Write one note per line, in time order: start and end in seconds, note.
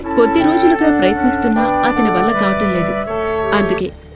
0.00 0.77 C#4
0.00 0.76 E4
0.00 1.55 A4
0.00 0.39 A5
0.39 0.77 G5
0.76 2.28 D4
0.76 1.13 D4
0.76 1.53 F#5
1.13 1.51 C#4
1.54 1.93 B3
1.54 3.05 D5
1.54 1.92 G5
1.93 2.32 A3
1.93 2.29 F#5
2.29 3.07 G3
2.29 3.06 B4
2.29 3.81 E5
3.05 3.81 A3
3.05 3.42 A4
3.05 3.81 C#5
3.42 3.80 G4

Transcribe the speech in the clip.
కొద్ది రోజులుగా ప్రయత్నిస్తున్నా అతని వల్ల కావటం లేదు. అందుకే